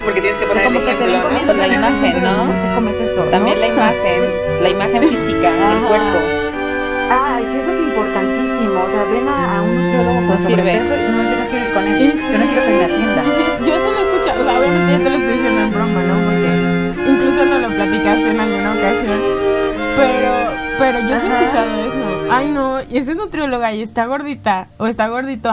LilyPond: <<
  \new Staff \with { instrumentName = "violin" } { \time 4/4 \tempo 4 = 85 e''2 fis''4. e''8 | d''2.~ d''16 e''8.~ | e''16 fis''4 g''4 e''4.~ e''16~ | e''4~ e''16 a''2 f''8.~ |
f''16 g''4 gis''4 g''8 f''8 e''8.~ | e''16 f''4 g''4 f''4.~ f''16 | gis''4 g''4 f''4 dis''4 | f''8 g''16 gis''16 g''4 f''8 dis''4. | }
  \new Staff \with { instrumentName = "violin" } { \time 4/4 b'4 cis''2 b'8 ais'8 | b'2.~ b'16 a'8.~ | a'4~ a'16 g'2~ g'8.~ | g'16 c''2. ais'8.~ |
ais'4~ ais'16 c''4 d''4 c''8.~ | c''4.~ c''16 ais'8 gis'4.~ gis'16 | f'4 ais'4. gis'8 g'4 | c''4 ais'2. | }
  \new Staff \with { instrumentName = "viola" } { \time 4/4 gis'2 cis'4 fis'4~ | fis'2~ fis'16 g'4 e'8.~ | e'16 d'2 c'4.~ c'16~ | c'16 g'4 f'2~ f'8.~ |
f'16 dis'2 d'4 g'8.~ | g'16 f'4. e'8 c'4.~ c'16 | f'4 dis'4 d'4 dis'4~ | dis'2 d'4 g'4 | }
  \new Staff \with { instrumentName = "cello" } { \time 4/4 e'8 dis'8 cis'8 b8 ais8 gis8 fis4 | b2.~ b16 cis'8.~ | cis'16 d'4 b4 c'4.~ c'16~ | c'4~ c'16 f2 d'8.~ |
d'16 dis'4 c'4 b4 c'8 ais16~ | ais16 a8 f8 c'4 f4.~ f16 | d'4 dis'4 ais4 c'8 ais8 | gis4 ais2 dis4 | }
>>